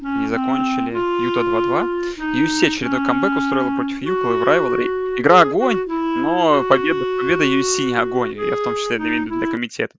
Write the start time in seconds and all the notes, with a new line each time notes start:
0.00 C#4
0.31 C4
0.91 F4
2.16 D#4
2.79 C#4
4.02 F#4
5.24 G#4
5.57 F#4
5.86 E4
6.48 F#4
8.34 G#4
8.95 D#4
9.26 E4